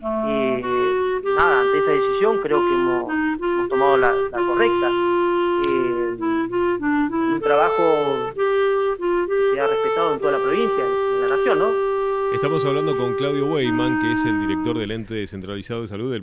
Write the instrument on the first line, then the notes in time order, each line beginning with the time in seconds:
clarinet
0.00 A3
0.59 F#4
1.22 G4
2.49 F4
3.05 D#4
3.39 F4
3.68 G4
4.34 F4
6.17 E4
6.48 F4
6.79 D4
7.09 E4
7.40 A4
8.35 G4
8.98 F4
9.27 G4
9.57 A4
10.19 G4
13.61 D#4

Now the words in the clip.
eh, nada, ante esa decisión creo que hemos, hemos tomado la, correcta. Eh, en un trabajo que sea respetado en toda la provincia y en la nación, ¿no? Estamos hablando con Claudio Weyman, que es el director del ente descentralizado de salud del